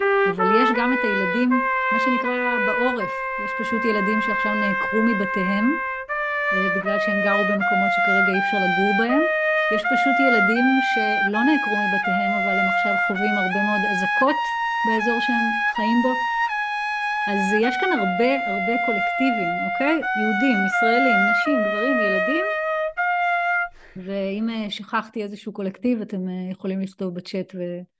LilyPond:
\new Staff \with { instrumentName = "trumpet" } { \time 4/4 \tempo 4 = 81 g'8 a'8 b'4 c''4 b'4 | c''1~ | c''16 d''4 dis''4 f''4 g''8.~ | g''16 dis''4 f''4 g''4 gis''8.~ |
gis''16 f''4. fis''8 gis''4 ais''8.~ | ais''16 gis''4 ais''4 gis''4. fis''16~ | fis''16 f''2~ f''8. fis''4 | f''4 dis''2 f''4 | }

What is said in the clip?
אבל יש גם את הילדים, מה שנקרא בעורף, יש פשוט ילדים שעכשיו נעקרו מבתיהם, אה, בגלל שהם גרו במקומות שכרגע אי אפשר לגור בהם. יש פשוט ילדים שלא נעקרו מבתיהם, אבל הם עכשיו חווים הרבה מאוד אזעקות באזור שהם חיים בו. אז יש כאן הרבה הרבה קולקטיבים, אוקיי? יהודים, ישראלים, נשים, גברים, ילדים, ואם אה, שכחתי איזשהו קולקטיב אתם אה, יכולים לכתוב בצ'אט ו...